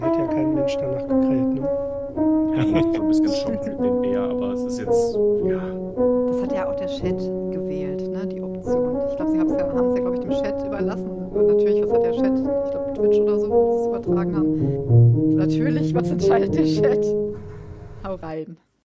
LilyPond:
\new Staff \with { instrumentName = "tuba" } { \time 4/4 \tempo 4 = 111 e'8 dis'8 cis'4 c'4 cis'4 | dis'4 e'8 dis'8 cis'4 b4~ | b4 ais8 gis8 fis4 b4 | cis'4 fis2. |
b8 cis'8 dis'8 cis'8 b4 cis'4 | fis4 gis4 ais8 c'8 cis'4 | gis4 ais4 f8 dis8 cis8 ais,8 | dis4. f8 g8 dis8 gis4 | }